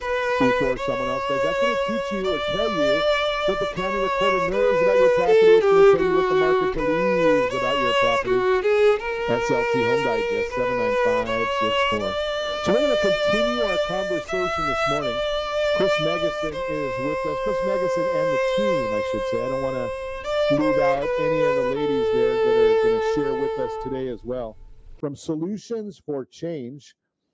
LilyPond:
\new Staff \with { instrumentName = "violin" } { \time 4/4 \tempo 4 = 80 b'4 cis''2 d''4~ | d''4 cis''4 b'4 a'8 g'8 | fis'4 b'4 cis''4 fis'8 gis'8 | ais'2 b'4 cis''4 |
d''2. e''4 | d''2 c''2~ | c''2. d''8 c''8 | b'4 a'2. | }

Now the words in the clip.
before someone else does. That's going to teach you or tell you what the county recorder knows about your property. It's going to tell you what the market believes about your property. SLT Home Digest 79564. So we're going to continue our conversation this morning. Chris Megison is with us. Chris Megison and the team, I should say. I don't want to leave out any of the ladies there that are going to share with us today as well from Solutions for Change.